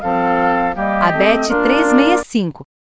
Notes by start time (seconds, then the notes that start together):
0.00 F3 C4 A4 F5
0.73 G3 A#3 G4 D#5
1.12 A3 C4
1.48 A#3 D4 F4 D5